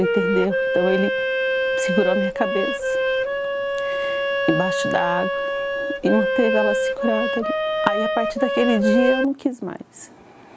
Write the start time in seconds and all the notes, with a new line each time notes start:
0.00 A#4
0.49 C5
2.34 C#5
2.79 C5
3.24 C#5
6.03 C5
6.97 C#5
7.41 D#5
8.35 C#5
8.79 C5